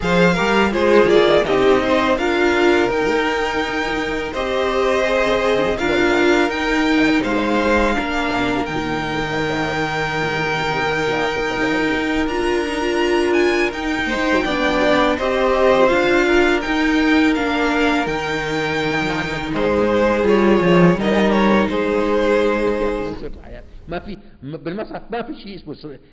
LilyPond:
<<
  \new Staff \with { instrumentName = "violin" } { \time 4/4 \tempo 4 = 83 f''4 c''8 d''8 dis''4 f''4 | g''2 dis''2 | f''4 g''4 f''2 | g''1~ |
g''4 ais''4. gis''8 g''4~ | g''4 dis''4 f''4 g''4 | f''4 g''2 c''4 | cis''4 dis''8 cis''8 c''2 | }
  \new Staff \with { instrumentName = "violin" } { \time 4/4 c''8 ais'8 gis'4 g'8 c''8 ais'4~ | ais'2 c''2 | ais'2 c''4 ais'4~ | ais'1~ |
ais'2.~ ais'8 c''8 | d''4 c''4. ais'4.~ | ais'2. gis'4~ | gis'4 ais'4 gis'2 | }
  \new Staff \with { instrumentName = "viola" } { \time 4/4 gis'8 g'8 f'4 dis'4 f'4 | dis'2 g'4 gis'4 | f'4 dis'2 d'4 | dis'1~ |
dis'4 f'8 dis'16 f'4~ f'16 dis'4 | d'4 g'4 f'4 dis'4 | d'4 dis'2. | f'4 dis'2. | }
  \new Staff \with { instrumentName = "cello" } { \time 4/4 f8 g8 gis8 ais8 c'4 d'4 | dis'2 c'2 | d'4 dis'4 gis4 ais4 | dis1 |
dis'4 d'2 dis'4 | b4 c'4 d'4 dis'4 | ais4 dis2 gis4 | g8 f8 g4 gis2 | }
>>